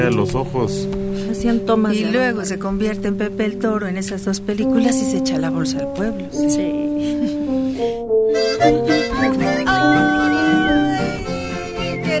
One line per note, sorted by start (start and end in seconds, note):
0.00 0.56 F#3
0.56 4.60 G3
4.60 5.73 C4
5.73 6.31 C#4
6.34 7.46 D4
7.46 7.75 C4
7.78 8.07 A#3
8.07 8.61 A3
8.61 9.18 A#3
9.19 9.77 C4
9.79 10.34 D4
10.34 10.63 D#4
10.66 10.95 D4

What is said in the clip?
eran los ojos. Hacían tomas Y luego se convierte en Pepe el Toro en esas dos películas y se echa la bolsa al pueblo. Sí. Que